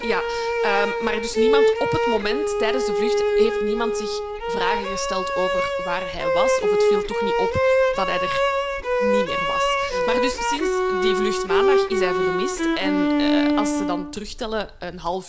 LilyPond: \new Staff \with { instrumentName = "violin" } { \time 4/4 \tempo 4 = 136 ais'2. a'4 | ais'4 gis'2.~ | gis'2 ais'4 cis''4~ | cis''2 c''4 gis'4 |
ais'4 c''4 cis''2 | b'4 cis''4. b'4 ais'8 | fis'2 g'4 fis'4~ | fis'8 e'8 d'2. | }